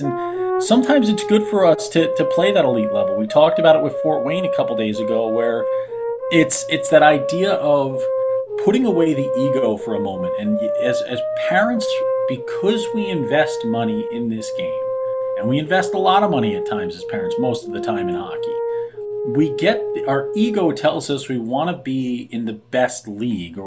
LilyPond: \new Staff \with { instrumentName = "horn" } { \time 4/4 \tempo 4 = 92 f'8 fis'8 gis'2 c''4 | cis''4 dis''4 cis''4. c''8 | cis''8 c''8 ais'8 c''8 cis''2 | c''4 gis'8 ais'8 c''4 ais'8 c''8 |
d''4 dis''4 c''4 ais'4~ | ais'2 c''2 | gis'2 ais'4 f'4 | ais'4 gis'2. | }